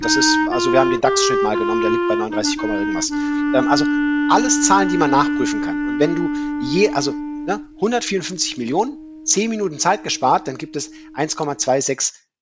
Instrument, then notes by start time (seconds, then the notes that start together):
clarinet
0.01 D#4
0.49 F4
1.02 G4
1.51 F4
2.28 D#4
2.41 D4
2.55 D#4
3.08 D4
7.65 D#4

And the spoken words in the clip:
Das ist, also wir haben den DAX-Schnitt mal genommen, der liegt bei 39, irgendwas. Ähm, also alles Zahlen, die man nachprüfen kann. Und wenn du je, also ne, 154 Millionen, 10 Minuten Zeit gespart, dann gibt es 1,26